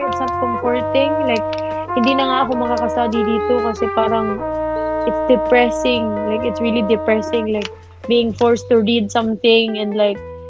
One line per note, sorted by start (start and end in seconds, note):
0.00 0.62 F4
0.64 1.87 D#4
1.87 2.50 F4
2.51 3.13 D#4
3.13 3.75 G#4
3.76 4.38 G4
4.38 7.51 D#4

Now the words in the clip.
It's not comforting. Like hindi na nga ako makaka-study dito kasi parang it's depressing. Like it's really depressing like being forced to read something and like